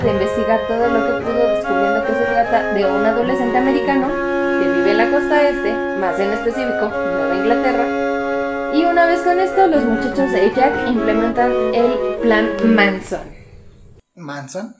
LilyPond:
<<
  \new Staff \with { instrumentName = "clarinet" } { \time 4/4 \tempo 4 = 148 dis''2 f''4 dis''4 | f''4 g''4 gis''4 f''4 | ais''2 gis''2~ | gis''2. f''4 |
fis''4 f''2.~ | f''1 | fis''4 a''4 fis''4 e''4 | dis''4 e''8 dis''8 cis''2 | }
  \new Staff \with { instrumentName = "horn" } { \time 4/4 c''2 cis''4 dis''4 | cis''2 dis''4 cis''4~ | cis''1~ | cis''1 |
dis''4 cis''2.~ | cis''1~ | cis''2 ais'4 gis'8 ais'8 | b'2 ais'8 gis'8 ais'4 | }
  \new Staff \with { instrumentName = "viola" } { \time 4/4 gis'1~ | gis'4 ais'4 gis'2 | fis'2 f'2~ | f'2. ais'4 |
gis'1~ | gis'1 | cis'4 fis'4 cis'8 dis'8 e'4 | fis'4 gis'8 fis'8 e'4 dis'4 | }
  \new Staff \with { instrumentName = "double bass" } { \time 4/4 gis2 cis'4 c'4 | cis'4 c'8 ais8 c'4 cis'4 | fis8 gis8 ais8 fis8 cis'2~ | cis'1 |
c'4 cis'2.~ | cis'2.~ cis'8 b8 | a8 gis8 fis8 gis8 ais8 c'8 cis'4 | b8 a8 gis2 g4 | }
>>